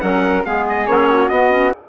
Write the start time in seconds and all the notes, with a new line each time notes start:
0.00 F#3 C#4 A#4 F#5
0.44 G#3 B3 G#4 F5
0.68 D#5
0.86 A#3 C#4 C#5
1.09 F#4
1.28 B3 D#5
1.50 C#4